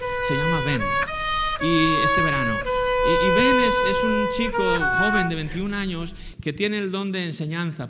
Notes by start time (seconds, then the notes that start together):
0.00 B4
0.79 C#5
1.06 D#5
1.59 C#5
2.65 B4
4.52 A#4
4.79 F#4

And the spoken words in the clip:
se llama Ben, y este verano. Y, Ben es, un chico joven de 21 años que tiene el don de enseñanza,